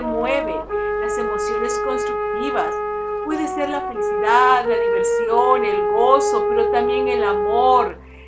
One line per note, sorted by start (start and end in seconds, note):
0.00 0.66 D#4
0.69 3.30 G#4
3.30 3.94 F#4
3.94 4.60 G#4
4.63 5.29 A#4
5.29 7.90 G#4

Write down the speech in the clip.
mueven, las emociones constructivas. Puede ser la felicidad, la diversión, el gozo, pero también el amor,